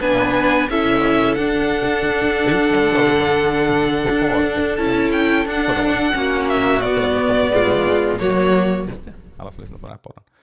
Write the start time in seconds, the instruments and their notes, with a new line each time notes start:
0.00 cello B3, viola D4, violin B4 G#5
0.68 cello C#4, viola E4, violin A4 E5
1.34 cello D4, viola D4, violin F#5
2.70 cello D3
4.10 cello D4
4.76 cello C#4, viola E4, violin A5
5.12 violin G5
5.45 cello D4, viola D4, violin F#5
6.12 cello A#3, viola C#4, violin F#4
6.48 violin E5
6.81 cello B3, viola B3, violin D5
7.51 viola G#3, violin F4
8.18 cello F#3, viola A#3, violin F#4 C#5